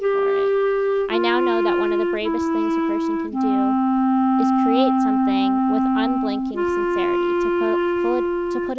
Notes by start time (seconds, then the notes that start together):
0.00 G4
1.09 F4
2.21 E4
3.30 C4
6.54 F4